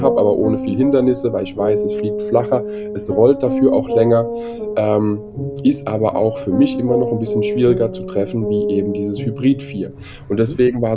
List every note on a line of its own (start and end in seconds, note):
0.00 0.38 A#3
0.41 0.79 C4
0.79 1.55 C#4
1.56 3.08 G#3
3.09 3.45 C#4
3.45 3.83 C4
3.88 4.58 A#3
4.58 5.34 G#3
5.36 6.11 C#3
6.11 6.49 C#4
6.51 6.86 C4
6.86 7.24 A#3
7.24 7.62 G#3
7.66 8.40 F#3
8.40 9.16 G#3
9.17 9.93 C#3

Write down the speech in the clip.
habe, aber ohne viel Hindernisse, weil ich weiß, es fliegt flacher, es rollt dafür auch länger. Ähm, ist aber auch für mich immer noch ein bisschen schwieriger zu treffen, wie eben dieses Hybrid 4. Und deswegen war